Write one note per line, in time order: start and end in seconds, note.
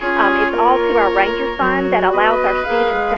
0.00 0.52 C#4
0.00 1.58 F4
0.00 0.51 G#4
0.00 2.11 C#5
0.51 1.58 A#3
0.51 2.10 A#4
1.58 2.11 F#3
1.58 2.64 F#4
2.11 2.64 B3
2.11 3.17 B4
2.11 2.64 D#5
2.64 2.92 A#3
2.64 3.17 G#4
2.64 3.17 F5
2.92 3.17 G#3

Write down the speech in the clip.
um, it's all to our Ranger Fund that allows our students to